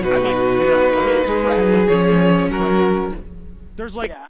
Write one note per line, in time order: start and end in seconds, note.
0.00 0.62 B2
0.00 1.88 D#4
0.00 1.26 F#4
0.00 1.87 B4
0.63 0.93 B3
0.93 1.24 A#3
1.25 1.56 G#3
1.25 2.50 G#4
1.56 1.87 F#3
1.87 2.49 F3
1.87 3.14 C#4
1.87 2.49 C#5
2.49 3.11 F#3
2.49 3.12 F#4
2.49 3.13 A#4